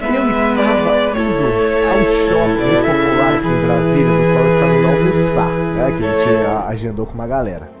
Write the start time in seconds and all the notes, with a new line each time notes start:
0.00 G#3 B3 B4 E5
0.56 D5
1.12 A3 E4 A4 C#5
2.27 A2
2.57 B2 D5
2.83 C#3 E5
3.13 D3
3.41 E3 G#4 B4
6.00 A3 A4 C#5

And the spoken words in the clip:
Eu estava indo a um shopping muito popular aqui em Brasília, do qual eu estava indo almoçar, né? Que a gente agendou com uma galera.